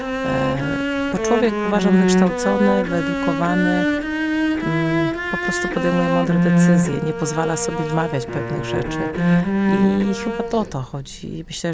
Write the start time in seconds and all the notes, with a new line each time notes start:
0.00 C4
0.59 C#4
1.15 A3
1.46 G#3
1.74 F#3
2.27 B3
2.87 C#4
3.46 D4
4.01 D#4
4.60 E4
5.14 F4
5.74 C4
6.27 F3
6.88 A#3
8.27 A#2
8.86 D#3
9.16 F3
9.43 G3
10.02 A#3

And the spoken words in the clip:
E, bo człowiek uważam wykształcony, wyedukowany, mm, po prostu podejmuje mądre decyzje, nie pozwala sobie wmawiać pewnych rzeczy. I chyba to o to chodzi. Myślę,